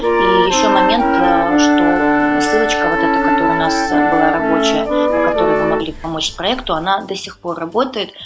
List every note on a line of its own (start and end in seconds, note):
0.00 0.48 A#3
0.00 0.49 F4
0.00 0.49 D5
0.00 0.50 A#5
0.49 0.96 C4
0.49 0.97 D#4
0.49 0.97 C5
0.49 0.97 A5
0.96 1.45 C#4
0.96 1.46 E4
0.96 1.22 A#4
0.96 1.46 G5
1.22 5.09 A4
1.46 2.92 D4
1.46 1.96 D4
1.46 2.91 F#5
1.97 2.44 D3
2.44 2.92 D4
2.91 3.89 C#4
2.91 3.17 E4
2.91 3.64 A5
3.17 3.39 D4
3.39 3.87 E4
3.65 3.87 G5
3.87 4.36 D4
3.87 4.38 D4
3.87 4.36 F#5
4.37 4.86 A3
4.37 4.85 C#4
4.37 4.84 E5
4.84 5.33 B3
4.84 5.09 D4
4.84 5.81 D5
5.09 5.33 E4
5.09 5.35 G#4
5.33 5.81 A3
5.33 5.83 F#4
5.33 5.84 A4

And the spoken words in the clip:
И еще момент, а, что ссылочка вот эта, которая у нас была рабочая, по которой вы могли помочь проекту, она до сих пор работает.